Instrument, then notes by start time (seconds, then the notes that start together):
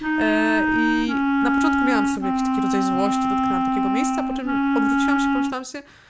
clarinet
0.00 D#4
1.07 C#4
2.19 C4
4.43 C#4